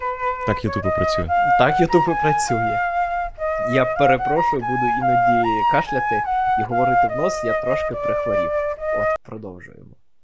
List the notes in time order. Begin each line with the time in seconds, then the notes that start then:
0.00 B4
0.65 C#5
0.82 D#5
1.27 F5
1.64 F#5
1.89 A#5
2.07 G#5
2.48 F5
3.37 D#5
3.95 F5
4.16 F#5
4.36 A#5
4.61 G#5
5.01 F5
5.43 A#5
5.86 G#5
6.24 F#5
6.70 F5
7.08 D#5
7.92 D5
8.77 D#5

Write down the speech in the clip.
Так Ютуб і працює. Так Ютуб і працює. Я перепрошую, буду іноді кашляти і говорити в нос, я трошки прихворів. От, продовжуємо.